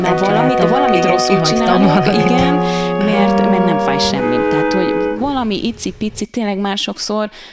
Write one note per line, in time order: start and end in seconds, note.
0.00 3.10 B3
0.00 2.09 B3
0.00 2.08 F#4
0.00 2.07 D#5
2.08 3.12 F3
2.08 3.11 G#4
2.08 4.14 C#5
3.10 4.14 G3
3.10 4.14 A#3
3.10 4.14 A#4
4.14 5.18 G#3
4.14 5.21 D#4
4.14 5.18 G#4
4.14 5.18 B4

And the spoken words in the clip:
nem valamit, valamit igen, rosszul csinálok, valamit. igen, mert, mert nem fáj semmi. Tehát, hogy valami icipici, tényleg már sokszor